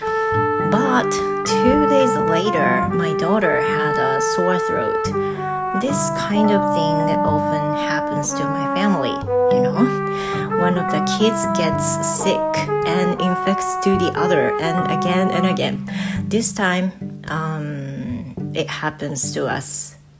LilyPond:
\new Staff \with { instrumentName = "trombone" } { \time 4/4 \tempo 4 = 123 a'2 g'4 a'4~ | a'4 f'4 g'4 a'4~ | a'2~ a'8 g'8 fis'4 | e'4 d'2.~ |
d'4 cis'2 b4 | g'4. a'8 fis'4 e'4~ | e'4 dis'4 gis'4 fis'4~ | fis'4 gis'4 fis'2 | }